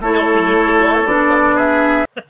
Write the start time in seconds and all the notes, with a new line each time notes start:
0.00 A3 E4 A4 C#5
1.05 B3 D4 D5
1.55 G#4 E5